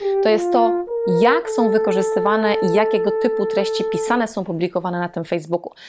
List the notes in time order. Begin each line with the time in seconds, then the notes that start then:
0.00 G4
0.28 F4
0.87 A#4
1.44 A4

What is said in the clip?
to jest to, jak są wykorzystywane i jakiego typu treści pisane są publikowane na tym Facebooku.